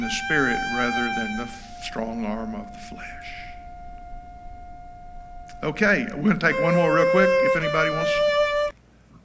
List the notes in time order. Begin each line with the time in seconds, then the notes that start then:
0.00 G5
1.60 F5
6.50 C5
7.61 D5